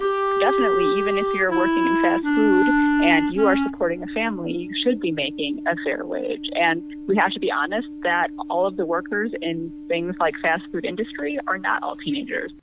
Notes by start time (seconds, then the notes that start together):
0.00 G4
1.48 E4
2.22 D4
3.34 C#4
3.70 D4